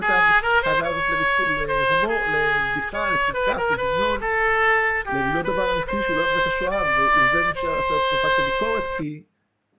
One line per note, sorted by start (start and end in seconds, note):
0.01 0.42 G#4
0.42 0.62 A#4
0.62 0.83 C5
0.83 1.67 C#5
1.67 2.08 C5
2.08 2.92 G#4
2.93 3.33 C#5
3.33 3.54 B4
3.57 3.77 A#4
3.77 4.19 B4
4.20 5.04 A4
5.05 5.43 G4
5.43 5.85 B4
5.87 6.71 C5
6.71 7.54 D5
7.55 9.02 C5